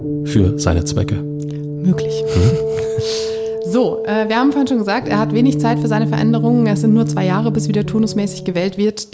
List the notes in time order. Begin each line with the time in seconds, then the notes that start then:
0.00 D3
1.90 A3
5.01 D3
7.83 F#3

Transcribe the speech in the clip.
für seine Zwecke. Möglich. Mhm. So, äh, wir haben vorhin schon gesagt, er hat wenig Zeit für seine Veränderungen. Es sind nur zwei Jahre, bis wieder turnusmäßig gewählt wird.